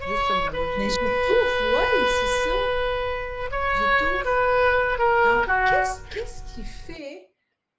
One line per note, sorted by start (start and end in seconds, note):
0.00 0.50 C#5
0.53 3.50 B4
3.51 4.24 C#5
4.24 4.98 B4
4.98 5.47 A#4
5.47 5.96 F#4